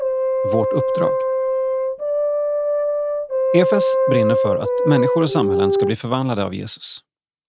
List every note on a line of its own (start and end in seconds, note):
0.00 1.98 C5
1.99 3.29 D5
3.29 4.60 C5
4.60 5.26 B4
5.27 5.93 G4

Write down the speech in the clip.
Vårt uppdrag. EFS brinner för att människor och samhällen ska bli förvandlade av Jesus.